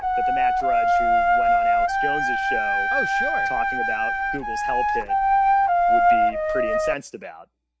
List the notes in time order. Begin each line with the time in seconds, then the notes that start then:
0.00 F#5
0.61 F5
1.87 G5
4.40 G#5
5.08 G5
5.67 F5
6.31 D#5